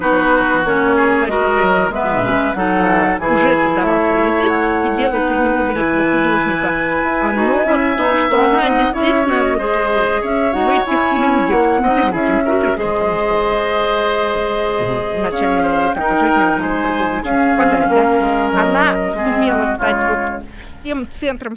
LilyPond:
<<
  \new Staff \with { instrumentName = "flute" } { \time 4/4 \tempo 4 = 94 b'4 cis''4 dis''4 e''4 | fis''4 gis''4 e''4 fis''4~ | fis''4 gis''2.~ | gis''4 fis''4 e''8 dis''4. |
e''8 fis''8 gis''4 fis''4 e''4 | dis''1 | f''4 g''4 gis''4 f''4~ | f''4 dis''2 cis''4 | }
  \new Staff \with { instrumentName = "oboe" } { \time 4/4 fis'4. gis'8 ais'4 b'4 | a'4 gis'4 cis''2 | b'1 | e''4. dis''8 cis''4 c''4 |
cis''2~ cis''8 dis''8 gis'8 ais'8 | c''1 | cis''8 c''8 ais'4 c''4 gis'4 | ais'2 gis'8 fis'8 f'4 | }
  \new Staff \with { instrumentName = "clarinet" } { \time 4/4 dis'4 cis'4 fis'4 b8 cis'8 | dis'4 e'2. | dis'4 e'2~ e'8 fis'8 | e'8 dis'8 cis'8 dis'8 e'8 fis'8 gis'4~ |
gis'8 fis'8 e'4. dis'8 e'8 fis'8 | gis'1~ | gis'4 dis'2 cis'4~ | cis'2 c'4 gis4 | }
  \new Staff \with { instrumentName = "bassoon" } { \time 4/4 b4 ais4 gis8 fis8 gis4 | fis4 e4 a2 | b4 e2 e'8 dis'8 | cis'8 b8 ais8 c'8 cis'4 gis4 |
cis'8 dis'8 e'8 cis'8 ais8 c'8 cis'4 | gis1 | cis'4 dis'4 gis4 cis'8 c'8 | ais8 gis8 fis4 gis4 cis4 | }
>>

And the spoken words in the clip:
уже в тот момент был достаточно признан и Мгм. э, уже создавал свой язык и делает из него великого художника. А, Но то, что она действительно вот э, в этих людях с материнским комплексом, потому что у- как бы, Мгм. начальные этапы жизни у одного и другого очень совпадают, да, она сумела стать вот тем центром